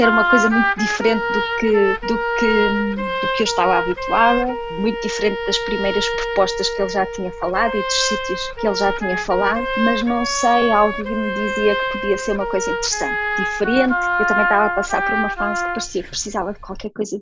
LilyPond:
\new Staff \with { instrumentName = "oboe" } { \time 4/4 \tempo 4 = 121 f'4 g'8 gis'8 ais'4. a'8 | ais'2 c''4 ais'4 | c''4 ais'2.~ | ais'2.~ ais'16 c''8.~ |
c''4~ c''16 ais'4 gis'8 ais'8 c''8.~ | c''16 cis''2 c''4.~ c''16~ | c''4 ais'4 gis'4. fis'8 | f'2 g'4 f'4 | }